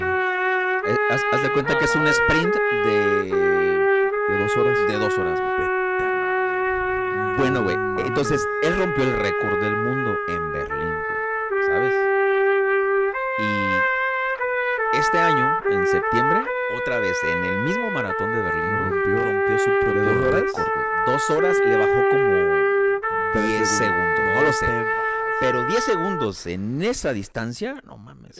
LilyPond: \new Staff \with { instrumentName = "trumpet" } { \time 4/4 \tempo 4 = 73 fis'4 gis'4 ais'4 gis'4 | g'4 gis'4 fis'2~ | fis'2 gis'2~ | gis'4 a'4 g'2 |
c''4. b'8 a'4 g'8 a'8 | b'2 a'4 g'4~ | g'4 a'4 g'2 | a'1 | }